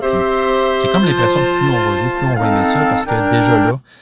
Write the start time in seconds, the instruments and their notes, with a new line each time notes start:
0.00 bassoon C4, clarinet G4, oboe C5, flute E5
1.00 bassoon F3, clarinet F4, flute A5
1.72 bassoon F4
2.35 clarinet C4, bassoon D#4, oboe A4, flute F5
3.05 clarinet D4, bassoon D4, oboe A#4, flute G5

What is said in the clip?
Puis j'ai comme l'impression que plus on va jouer, plus on va aimer ça, parce que déjà là,